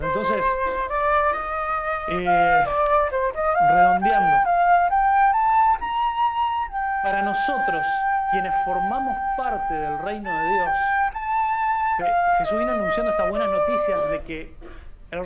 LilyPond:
\new Staff \with { instrumentName = "flute" } { \time 4/4 \tempo 4 = 135 c''2 d''4 dis''4~ | dis''4 f''4 d''4 c''8 dis''8 | f''4 g''4 f''4 g''4 | a''4 ais''2 g''4~ |
g''1~ | g''2. a''4 | g''4 a''2 f''4 | dis''2 d''2 | }